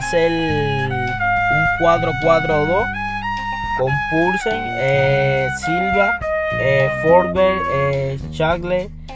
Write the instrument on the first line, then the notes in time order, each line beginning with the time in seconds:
trumpet
0.00 G#5
0.90 F#5
1.19 F5
1.77 F#5
2.94 G#5
3.22 A#5
3.86 G#5
4.41 F#5
5.61 F5
6.21 D#5
7.35 C#5